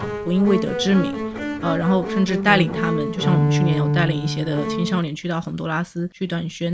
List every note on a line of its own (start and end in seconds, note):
0.00 0.44 G#3
0.45 0.66 A3
0.66 0.89 B3
0.92 1.13 C#4
1.13 1.36 A3
1.38 1.60 D4
1.61 1.79 C#4
1.79 2.02 B3
2.05 2.27 A3
2.27 2.46 G3
2.46 2.69 E3
2.75 3.20 A3
3.21 4.56 D3
4.56 4.99 A3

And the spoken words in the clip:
福音未得之民。呃，然后甚至带领他们，就像我们去年有带领一些的青少年去到洪都拉斯去短宣。